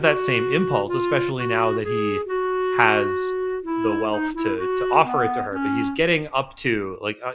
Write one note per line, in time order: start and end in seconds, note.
0.00 0.86 F#4
0.86 1.32 F4
1.35 1.81 F#4
1.82 2.25 G#4
2.25 3.62 F#4
3.62 4.08 E4
4.09 4.32 D#4
4.33 4.56 E4
4.56 5.02 F#4
5.02 5.48 B3
5.50 5.96 C#4